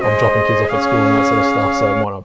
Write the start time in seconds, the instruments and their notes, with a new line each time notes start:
0.00 double bass G#3, viola G#4, saxophone C5, trumpet D#5
0.68 double bass C#4, saxophone C#5, trumpet F5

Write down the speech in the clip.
I'm dropping kids off at school and that sort of stuff, so it might not